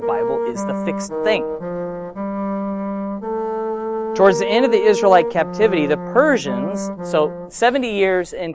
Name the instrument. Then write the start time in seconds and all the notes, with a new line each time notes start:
bassoon
0.00 A#3
0.53 G3
1.08 D#3
1.59 F3
2.14 G3
3.20 A3
4.25 A#3
5.35 F3
6.44 G3
6.95 F3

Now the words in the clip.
Bible is the fixed thing. Towards the end of the Israelite captivity, the Persians, so 70 years in